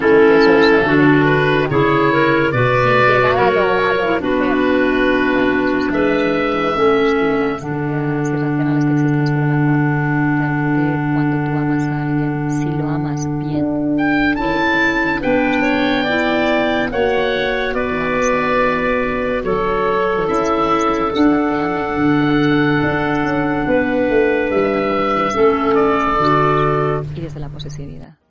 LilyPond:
<<
  \new Staff \with { instrumentName = "oboe" } { \time 4/4 \tempo 4 = 71 a'4. b'8 cis''4 d''4 | cis''4 b'2 e''4~ | e''4 fis''2.~ | fis''1~ |
fis''8 g''8 a''4 g''2 | fis''4 d''2 cis''4 | e''4 fis''2.~ | fis''4 e''4. d''4. | }
  \new Staff \with { instrumentName = "clarinet" } { \time 4/4 e'4 fis'4 gis'8 ais'8 b'4 | ais'4 fis'2 b'4 | a'1~ | a'1~ |
a'2 b'8 cis''8 d''4 | cis''4 b'2 a'4~ | a'1 | b'2 a'2 | }
  \new Staff \with { instrumentName = "clarinet" } { \time 4/4 cis'4 d'4 e'4 fis'4~ | fis'8. e'16 d'2. | cis'4 d'2.~ | d'1~ |
d'4 e'4 d'4 e'4 | fis'1 | e'4 d'2.~ | d'2 cis'4 fis'4 | }
  \new Staff \with { instrumentName = "tuba" } { \time 4/4 a4 d4 cis4 b,4 | fis4 b2 gis4 | a4 d2.~ | d1 |
d'4 cis'4 b2 | ais4 b2 fis4 | cis'4 d'4 d4 d'8 cis'8 | b8 a8 g4 a4 d4 | }
>>